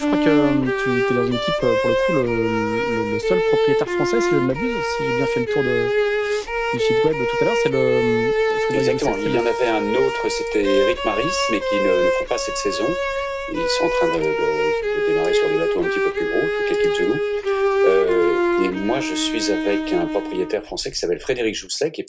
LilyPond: \new Staff \with { instrumentName = "violin" } { \time 4/4 \tempo 4 = 93 d'4 g'4 d''8 c''4 ais'8~ | ais'4 a'4 f'4 ais'4~ | ais'8 gis'4. ais'8 a'8 ais'4 | a'2 ais'2~ |
ais'8 c''8 cis''4 c''4 cis''4~ | cis''4 b'4 ais'4 gis'4~ | gis'8 g'8 gis'2 g'4 | f'4 dis'2. | }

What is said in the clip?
Je crois que euh, tu es dans une équipe, euh, pour le coup, le, le, seul propriétaire français, si je ne m'abuse, si j'ai bien fait le tour de, du site web tout à l'heure, c'est le euh, Frédéric Exactement. Il y en avait un autre, c'était Eric Maris, mais qui ne, ne font pas cette saison. Ils sont en train de, de, de, démarrer sur des bateaux un petit peu plus gros, toute l'équipe Zulu. Euh, et moi, je suis avec un propriétaire français qui s'appelle Frédéric Jousset, qui est